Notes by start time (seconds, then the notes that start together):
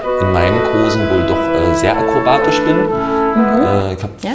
0.00 B3 F#4 B4 D#5
0.49 A3
0.96 G#3 E4 E5
1.45 E3
1.90 A3 A4 C#5
2.40 D4 B4
2.87 C#4 E4 A4
3.33 G#3 B3 B4